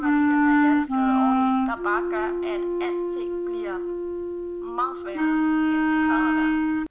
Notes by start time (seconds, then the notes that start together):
0.00 D4
0.86 C4
1.71 F4
5.15 D#4